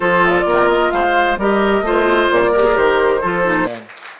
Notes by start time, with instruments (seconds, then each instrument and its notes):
0.00 bassoon F3, clarinet F4, oboe A4, flute C5
0.39 bassoon A#3, flute D5
0.47 oboe A#4
0.68 flute D#5
0.90 bassoon G#3, oboe C5, flute F5
1.37 bassoon G3, clarinet G4, oboe A#4, flute D#5
1.81 bassoon A3, clarinet F4, oboe C5
2.31 bassoon A#3, flute D5
2.51 clarinet G4, oboe A#4
2.64 clarinet G#4
2.74 bassoon D#3, clarinet G4, flute C5
3.21 bassoon F3, clarinet F4, oboe A4
3.44 clarinet D#4